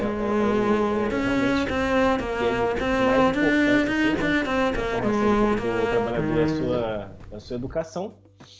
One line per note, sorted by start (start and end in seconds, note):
0.00 1.10 G#3
1.10 1.66 C#4
1.69 2.19 C4
2.19 2.75 A#3
2.80 3.34 C4
3.34 3.87 D4
3.87 4.15 D#4
4.21 4.45 D4
4.45 4.73 C4
4.75 5.02 A#3
5.02 5.58 G#3
5.58 6.14 A#3
6.17 6.73 D#3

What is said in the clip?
É, é, é, o, é realmente o que é de, de, mais importante, assim, né? Para a formação do, do trabalhador é a sua, é a sua educação.